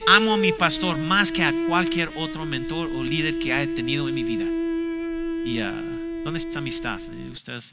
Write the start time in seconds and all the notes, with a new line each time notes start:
0.00 A4
0.58 D#4
1.17 E4
2.08 D#4
2.39 E4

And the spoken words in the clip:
amo a mi pastor más que a cualquier otro mentor o líder que haya tenido en mi vida. Y ah, ¿dónde está mi staff? Eh, Ustedes